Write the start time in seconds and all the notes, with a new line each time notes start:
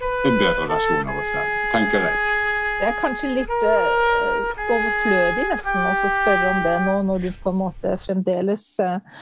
0.00 B4
0.68 A4
1.07 G#4
3.48 A#4
4.56 G#4
5.64 G4